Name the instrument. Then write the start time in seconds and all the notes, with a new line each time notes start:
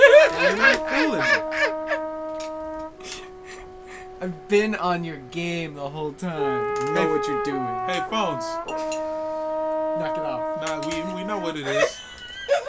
trombone
0.00 E4
0.61 D#4
2.92 F#4
6.36 G#4
7.51 F#4
8.09 E4
8.69 D#4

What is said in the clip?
And you're not fooling me. I've been on your game the whole time. You know Hey, what you're doing. Hey, phones. Knock it off. Nah, we we know what it is.